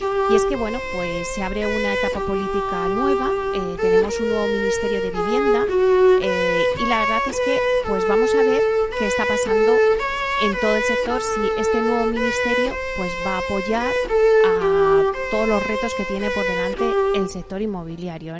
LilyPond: \new Staff \with { instrumentName = "viola" } { \time 4/4 \tempo 4 = 111 g'4 c''2 b'4 | g'2. a'8 ais'8~ | ais'4. gis'4 fis'4 b'8~ | b'8 cis''4 b'4 a'4.~ |
a'8 b'4 a'4 cis''4 b'8~ | b'8 a'2 b'4 c''8~ | c''4. b'8 a'4 g'4 | c''2 b'4 g'4 | }